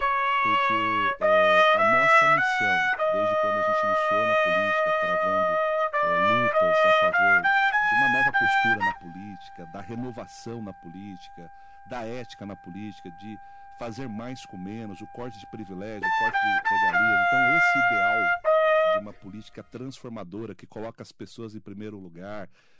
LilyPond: \new Staff \with { instrumentName = "trumpet" } { \time 4/4 \tempo 4 = 101 cis''2 dis''4 e''4 | fis''4 dis''2.~ | dis''2 d''4 dis''4 | f''8 g''8 gis''4 g''8. ais''16 g''4~ |
g''1~ | g''1~ | g''2. a''8 g''8 | a''8 f''2~ f''8 dis''4 | }